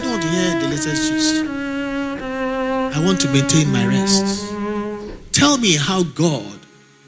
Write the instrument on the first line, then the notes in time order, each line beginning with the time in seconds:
cello
0.00 E4
0.74 D#4
1.45 C#4
2.19 C4
2.91 C#4
3.64 G3
4.35 G#3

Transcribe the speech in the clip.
don't want to hear the latest gist. I want to maintain my rest. Tell me how God